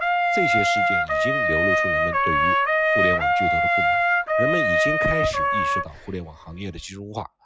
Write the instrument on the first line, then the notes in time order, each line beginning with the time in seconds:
trumpet
0.00 F5
1.08 D#5
2.12 C#5
2.66 D#5
3.19 F5
4.27 D#5
5.33 C#5